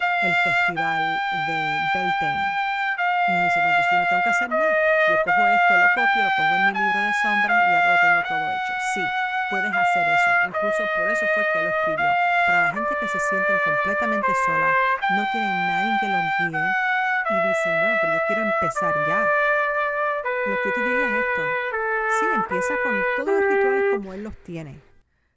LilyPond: \new Staff \with { instrumentName = "trumpet" } { \time 4/4 \tempo 4 = 80 f''4 g''2. | f''2 dis''4 f''4 | g''4 gis''4 f''4 fis''4~ | fis''4 f''4 dis''2 |
f''4 d''2 c''4 | g''2 fis''4 e''4~ | e''4 d''2 b'4~ | b'4 a'4 b'4 g'4 | }